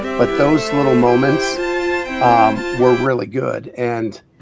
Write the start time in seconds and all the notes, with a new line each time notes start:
0.00 C4 G4 E5
0.28 B3 E4
0.50 A3 A4 C5
1.04 E4 G4 G5
1.54 F4 A5
2.04 C4 E4 G5
2.55 F4 A5
2.78 E4 G4 G5